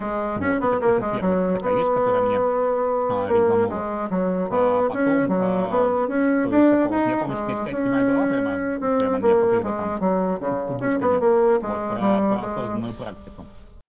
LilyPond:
\new Staff \with { instrumentName = "bassoon" } { \time 4/4 \tempo 4 = 150 gis4 cis'8 b8 ais8 gis8 fis4 | b1~ | b16 ais4 gis4 fis4 b8.~ | b16 cis'4 fis4 b4 cis'8.~ |
cis'16 d'4 dis'4 gis4 cis'8.~ | cis'2 c'4 ais4 | gis4 fis4 cis4 cis'8 b8 | ais4 gis4 g4 gis4 | }